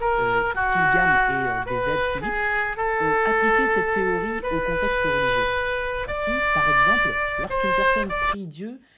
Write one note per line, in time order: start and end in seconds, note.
0.00 0.55 A#4
0.55 1.65 F#4
1.65 2.21 B4
2.21 2.76 G#4
2.77 4.42 A4
4.42 6.07 B4
6.07 7.46 D5
7.49 8.05 C5
8.09 8.35 D5